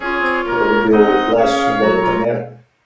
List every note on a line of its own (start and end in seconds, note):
0.00 0.20 C#4
0.00 0.89 F4
0.00 0.45 G#4
0.00 0.88 C#5
0.20 0.43 C4
0.45 0.91 A#3
0.45 0.90 A#4
0.89 1.36 C4
0.89 1.34 D#4
0.89 1.36 D#5
0.89 1.35 F#5
1.36 1.82 C#4
1.36 1.79 G#4
1.36 2.25 C#5
1.36 1.81 F5
1.79 2.25 F#3
1.79 2.00 F#4
1.79 2.25 A#5
2.00 2.23 F4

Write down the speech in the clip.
pa da bi bil Blaž njegov trener,